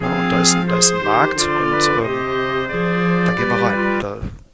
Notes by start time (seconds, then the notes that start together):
0.00 F3 C4 G#4 F5
0.66 G#4 C5
1.01 D#3 G4
1.34 D3 F4 D5
1.71 B4
2.00 C3 G4 C5 D#5
2.68 F3 G#4 D5
3.36 G3 G4 B4
3.73 F4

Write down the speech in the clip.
Ne? Und da ist ein, da ist ein Markt und ähm, da gehen wir rein. Da,